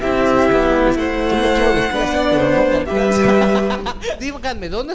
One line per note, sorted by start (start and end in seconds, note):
0.00 0.50 C4
0.00 1.91 E4
0.00 0.95 G4
0.00 0.95 E5
0.51 0.95 B3
0.95 1.90 A3
0.95 1.92 C5
0.95 2.85 F#5
1.91 2.86 B3
1.91 2.86 D4
1.91 2.14 B4
2.14 2.37 D5
2.37 2.85 C5
2.85 3.85 G3
2.85 3.81 G4
2.85 3.84 B4
2.85 3.80 E5